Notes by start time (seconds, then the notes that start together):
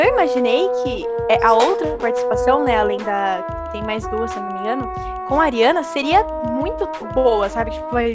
0.00 B3
0.98 A#3
2.01 B3
3.03 E4
4.01 F#4
5.51 E4
6.01 D#4
7.02 E4
7.49 D#4